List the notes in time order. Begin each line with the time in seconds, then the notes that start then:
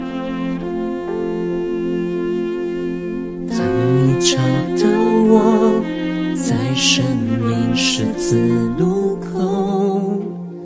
0.00 C4
0.61 F4
3.52 F#4
4.08 F4
4.38 D#4
4.66 F4
5.25 F#4
5.81 D#4
6.37 C#4
7.27 C4
7.40 A#3
7.55 C4
8.13 F4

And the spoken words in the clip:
找到我在生命十字路口，